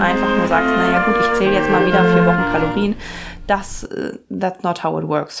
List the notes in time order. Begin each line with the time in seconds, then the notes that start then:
0.00 G#3 C4 D#4 C5
0.50 A3 F4 D#5
0.92 A#3 D5
1.43 D#3 G4 C5
1.68 A3
1.77 G3
1.89 F3 A3 F4
2.36 A#2 D4 A#4